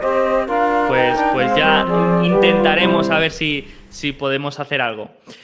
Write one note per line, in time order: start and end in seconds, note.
0.00 0.48 C4
0.00 0.47 G4
0.00 0.46 C5
0.00 0.46 D#5
0.46 0.94 D4
0.46 0.91 F4
0.46 1.37 A#4
0.46 0.93 F5
0.91 1.14 D#4
0.91 1.37 D#4
0.91 1.38 G5
1.15 1.38 D4
1.37 1.59 G#3
1.37 2.28 C4
1.37 1.60 C5
1.37 1.61 F5
1.60 1.85 G3
1.60 1.83 A#4
1.60 1.85 D#5
1.85 2.31 F3
1.85 2.29 G#4
1.85 2.76 D5
2.28 2.76 G3
2.28 2.74 B3
2.28 2.52 G4
2.53 2.75 F4
2.75 3.21 C3
2.75 3.24 G3
2.75 3.21 E4
2.75 3.22 C5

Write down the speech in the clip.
Pues, pues ya intentaremos a ver si, si podemos hacer algo.